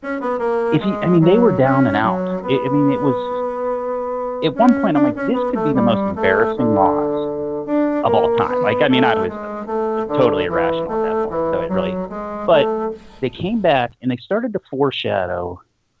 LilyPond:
\new Staff \with { instrumentName = "bassoon" } { \time 4/4 \tempo 4 = 149 cis'8 b8 ais4 gis4 fis4 | cis'4 fis4 b2~ | b2.~ b16 cis'8.~ | cis'16 d'8 cis'8 b8 a8 g4 a8.~ |
a16 d2~ d8. d'4 | ais4 b4 a4 gis4 | a4 d4 e4 a4 | e4 fis4 gis4 a4 | }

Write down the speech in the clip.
if you, I mean, they were down and out. I I mean, it was at one point. I'm like, this could be the most embarrassing loss of all time. Like, I mean, I was totally irrational at that point, so it really. But they came back and they started to foreshadow,